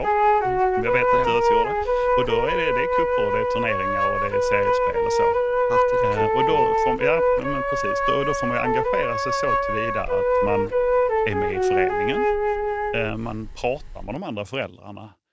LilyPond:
\new Staff \with { instrumentName = "flute" } { \time 4/4 \tempo 4 = 146 gis'4 fis'4 b'4 ais'4 | gis'8 b'4 ais'8 b'2~ | b'4 cis''4. b'4. | ais'4 b'2 a'4~ |
a'4 b'4 cis''2~ | cis''4 a'8 b'8 cis''2~ | cis''8 b'4 ais'8 b'4 a'8 gis'8 | fis'4 gis'2. | }